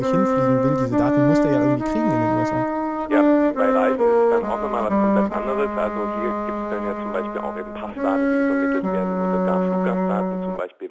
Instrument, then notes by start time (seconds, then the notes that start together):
bassoon
0.00 C4
0.91 D4
1.78 D#4
3.09 D4
3.55 C4
3.97 A#3
4.41 G#3
4.89 G3
5.29 G#3
7.95 C#4
8.82 F#3